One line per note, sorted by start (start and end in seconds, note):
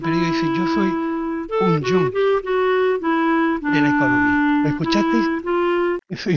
0.01 1.49 E4
1.49 1.79 A4
1.81 2.11 F#4
2.12 2.42 G4
2.42 2.99 F#4
2.99 3.59 E4
3.60 4.80 D4
4.81 5.41 E4
5.43 5.99 F4